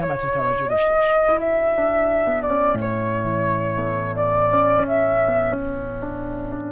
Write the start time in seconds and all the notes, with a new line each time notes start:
0.00 C#5
0.69 D#5
1.39 E5
2.42 D5
2.80 C#5
4.15 D5
4.87 E5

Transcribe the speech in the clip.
هم عطف توجه داشته باشیم.